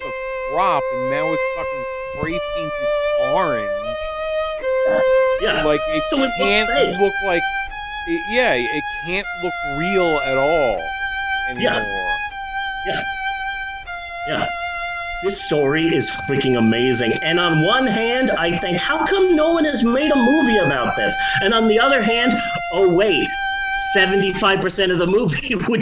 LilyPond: \new Staff \with { instrumentName = "violin" } { \time 4/4 \tempo 4 = 78 c''2. d''4~ | d''4 dis''4 c''4 dis''4 | f''4 g''4 gis''2 | f''2 g''4 gis''4 |
g''2 f''2 | g''1~ | g''2 gis''4 g''4 | f''2 g''2 | }